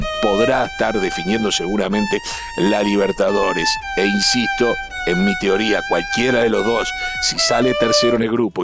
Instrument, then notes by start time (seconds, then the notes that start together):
violin
0.01 D#5
0.51 G5
1.91 A5
2.17 A#5
3.28 A5
3.81 G5
4.90 F#5
5.45 G5
6.52 F#5
7.37 E5
7.61 D5